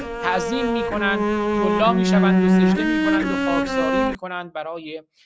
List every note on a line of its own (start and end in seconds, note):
0.00 0.91 A#3
0.94 1.85 G#3
1.86 2.75 F#3
2.75 3.21 D#4
3.22 3.66 C#4
3.66 4.11 C4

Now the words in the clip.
تعظیم می‌کنند دلا می‌شوند و سجده می‌کنند و خاکساری می‌کنند برای